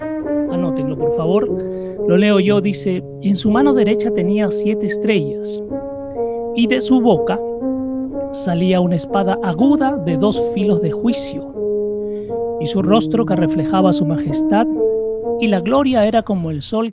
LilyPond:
\new Staff \with { instrumentName = "tuba" } { \time 4/4 \tempo 4 = 122 dis'8 d'8 c'4 ais8 gis8 fis4 | gis4 cis2 gis4~ | gis2.~ gis8 cis'8~ | cis'8 ais4 gis4 ais4 c'8~ |
c'8 cis'2 ais4 dis'8 | cis'8 c'8 ais8 gis4 cis'4 gis8~ | gis4 ais4 dis4 dis'4 | d'4 dis'4 a4 ais4 | }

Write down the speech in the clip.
Anótenlo, por favor. Lo leo yo, dice, en su mano derecha tenía siete estrellas y de su boca salía una espada aguda de dos filos de juicio y su rostro que reflejaba su majestad y la gloria era como el sol